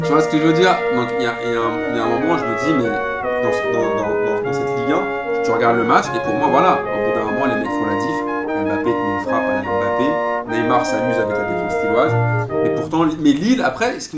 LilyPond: <<
  \new Staff \with { instrumentName = "trumpet" } { \time 4/4 \tempo 4 = 149 f''1 | fis''4 gis''8 fis''8 e''4 fis''4 | dis''4. cis''8 b'4 f''4~ | f''2 fis''4 gis''4~ |
gis''4 dis''4 gis''4 ais''4~ | ais''8 gis''8 g''8 gis''8 ais''4 gis''4 | ais''2 g''2 | f''2. dis''4 | }
  \new Staff \with { instrumentName = "horn" } { \time 4/4 d''1 | dis''2 cis''2 | b'4 ais'4 gis'2~ | gis'4 ais'2 cis''4~ |
cis''4 c''4 dis''4 ais'4~ | ais'2. c''4 | d''2 ais'4 c''4~ | c''8 gis'8 ais'4. gis'8 g'4 | }
  \new Staff \with { instrumentName = "trombone" } { \time 4/4 ais'1~ | ais'4 gis'2 fis'4~ | fis'8 gis'8 dis'2 cis'4~ | cis'2. f'8 fis'8 |
gis'2. f'4~ | f'4 dis'4 f'4 dis'4 | f'2 dis'2~ | dis'2 d'4 ais4 | }
  \new Staff \with { instrumentName = "tuba" } { \time 4/4 ais1 | dis'8 d'8 c'4 cis'8 b8 ais4 | b4 g4 gis4 cis4 | cis'4 ais4 fis4 cis8 dis8 |
f8 fis8 gis8 ais8 c'4 d'4~ | d'4 dis'4 d'4 c'4 | ais2 dis'8 d'8 c'8 ais8 | gis8 f8 ais4 ais,4 dis4 | }
>>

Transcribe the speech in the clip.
Tu vois ce que je veux dire? Donc il y a, il y a un- il y a un moment, je me dis, mais dans, ce- dans, dans, dans, dans cette Ligue 1, tu regardes le match, et pour moi, voilà, au bout d'un moment, les mecs font la diff. Mbappé te met une frappe à la Mbappé. Neymar s'amuse avec la défense lilloise. Mais pourtant, mais Lille, après,